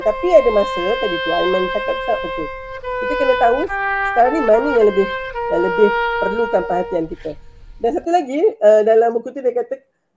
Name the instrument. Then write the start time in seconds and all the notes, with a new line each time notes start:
oboe
0.00 C5
2.83 B4
3.67 G4
4.23 A4
4.51 A#4
4.79 C5
5.33 A#4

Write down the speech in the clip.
Tapi ada masa tadi tu Aiman cakap sangat penting. Kita kena tahu sekarang ni mana yang lebih yang lebih perlukan perhatian kita dan satu lagi uh, dalam buku tu dia kata